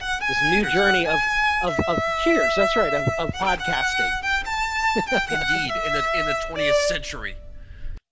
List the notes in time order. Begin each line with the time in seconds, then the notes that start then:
0.00 F#5
0.21 G#5
0.63 F#5
1.04 G#5
1.67 E5
3.33 F#5
3.46 G5
3.59 F#5
4.22 G5
4.45 A5
5.06 G5
5.27 F#5
5.68 E5
6.55 D5